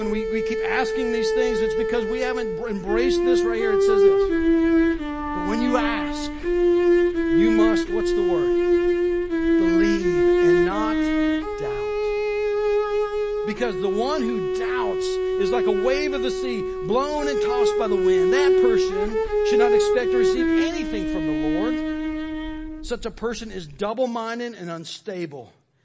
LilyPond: \new Staff \with { instrumentName = "viola" } { \time 4/4 \tempo 4 = 84 a'1 | f'4 g'4 e'4 d'4~ | d'4 f'4 e'4 f'4~ | f'4 e'4 f'4 dis'4 |
gis'2. fis'4~ | fis'1 | gis'4 fis'4. gis'16 a'16 gis'4 | fis'8 e'8 dis'2. | }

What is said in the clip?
And we, we keep asking these things. It's because we haven't embraced this right here. It says this. But when you ask, you must, what's the word? Believe and not doubt. Because the one who doubts is like a wave of the sea, blown and tossed by the wind. That person should not expect to receive anything from the Lord. Such a person is double minded and unstable